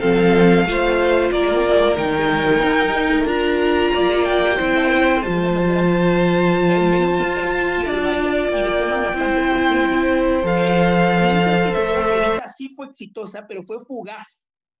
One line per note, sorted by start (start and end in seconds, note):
0.00 0.65 F3
0.00 0.65 C4
0.00 0.65 A4
0.00 1.30 F5
0.65 1.30 A3
0.65 1.96 F4
0.65 1.32 C5
1.31 1.96 A#3
1.31 3.92 A#4
1.31 1.96 D5
1.96 2.62 D#3
1.96 3.25 D#4
1.96 3.27 G5
2.63 3.24 D#4
3.24 3.90 D4
3.24 4.56 F4
3.24 4.24 A#5
3.92 4.59 A#3
3.92 4.56 D5
4.24 5.22 G5
4.56 5.25 C4
4.56 5.22 E4
4.56 7.82 C5
5.22 7.19 F3
5.22 9.15 F4
5.22 8.48 A5
7.19 7.85 F4
7.85 8.48 D4
7.85 9.16 D5
8.48 9.12 A#3
8.48 10.46 G5
9.12 10.43 C4
9.12 10.43 E4
9.12 12.39 C5
10.43 11.73 F3
10.43 12.38 A4
10.43 11.73 F5
11.73 12.39 A3
11.73 12.38 E5